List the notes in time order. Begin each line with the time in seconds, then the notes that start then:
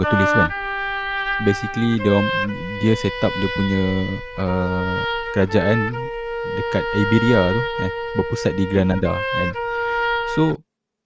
0.02 D4
0.48 G4
1.99 C5
2.47 B4
4.46 A#4
5.48 A4
5.92 A#4
9.04 C5
9.53 A#4